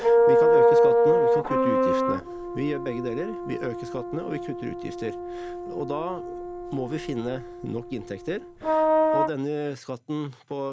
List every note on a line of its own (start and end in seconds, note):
0.00 1.43 A#3
1.48 2.19 C4
2.19 8.61 F4
8.62 9.29 D#4